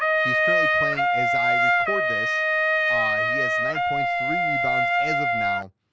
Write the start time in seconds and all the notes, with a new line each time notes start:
0.00 D#5
0.96 F5
1.86 D#5
3.74 F5